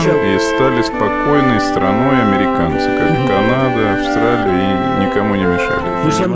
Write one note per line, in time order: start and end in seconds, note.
0.00 0.90 A3
0.00 0.91 E4
0.00 1.32 A4
0.00 0.91 C5
0.91 1.79 B3
0.91 1.81 D4
0.91 1.79 D5
1.32 5.35 G4
1.79 2.68 C4
1.79 2.70 C4
1.79 2.68 E5
2.70 4.48 B3
2.70 3.15 D4
2.70 4.03 G5
3.16 3.60 C4
3.60 4.47 D4
4.03 4.46 F5
4.46 6.26 C4
4.46 4.92 C4
4.46 5.35 E5
4.94 5.39 B3
5.37 5.82 A3
5.37 5.81 C5
5.37 5.82 F5
5.81 6.26 F3
5.81 6.25 A4
5.81 6.26 E5